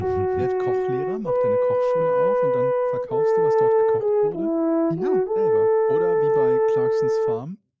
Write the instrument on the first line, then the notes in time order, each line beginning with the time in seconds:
horn
0.00 F#4
1.24 B4
3.09 A4
4.00 G#4
4.34 E4
4.97 F#4
5.26 A4